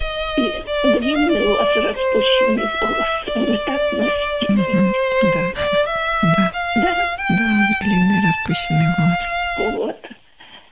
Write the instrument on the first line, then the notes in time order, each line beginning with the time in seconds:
violin
0.00 D#5
0.67 D5
1.01 D#5
1.15 F5
1.28 D5
1.95 C5
2.57 E5
3.25 D5
4.55 C5
5.56 D5
5.85 E5
6.53 F5
7.17 G5
7.81 A5
8.49 F5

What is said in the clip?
и длинные у вас распущенные волосы. Вы так носите? Mm-hmm. Да, да. Да? Да, длинные распущенные волосы. Вот.